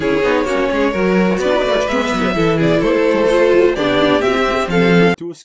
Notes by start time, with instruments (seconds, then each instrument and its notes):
0.00 cello C#4, viola E4, violin G#4 C#5
0.22 cello B3, viola D#4
0.44 cello A#3, viola C#4, violin F#4
0.71 cello G#3, violin G#4
0.92 cello F#3, viola F#4, violin A#4
1.38 cello B3, violin B4 D5
1.63 cello A3
1.87 cello G#3, viola B3, violin E5
2.13 cello F#3
2.34 cello E3, viola E4, violin A4
2.57 violin G#4 D5
2.79 cello A3, violin A4 C5
3.29 viola F4
3.75 cello B3, viola D4, violin G4 D5
4.21 viola C4, cello C4, violin E5
4.67 cello F3, violin A4 F5